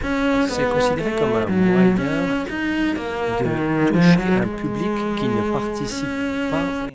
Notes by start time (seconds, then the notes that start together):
0.02 C#4
0.49 B3
0.98 A3
1.48 F#3
1.97 C#4
2.49 D#4
2.96 A#3
3.44 D#3
3.94 F3
4.17 F#3
4.43 G#3
5.90 C#4